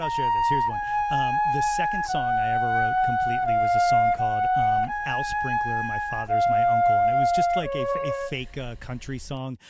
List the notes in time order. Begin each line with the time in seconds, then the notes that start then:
0.00 A#5
0.69 G#5
2.06 F#5
3.45 F5
4.16 F#5
4.86 G#5
6.28 F5
7.62 C#5